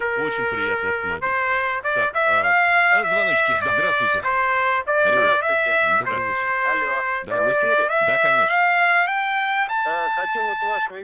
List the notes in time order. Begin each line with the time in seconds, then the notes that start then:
0.00 A#4
1.21 C5
1.83 D5
2.13 E5
2.43 F5
3.03 E5
3.61 D5
4.23 C5
4.86 D5
5.42 E5
6.05 C5
7.30 D5
7.89 E5
8.49 F5
9.07 G5
9.68 A5